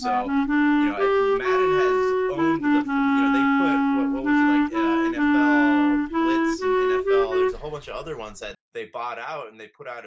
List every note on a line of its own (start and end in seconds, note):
0.00 0.23 B3
0.24 0.46 C#4
0.46 0.93 D4
0.96 1.41 G4
1.41 2.34 F#4
2.34 2.58 E4
2.60 2.83 D4
2.84 4.22 C#4
4.22 4.69 D4
4.70 5.14 E4
5.14 6.08 D4
6.10 6.57 E4
6.58 7.03 F#4
7.03 7.27 G4
7.27 7.51 F#4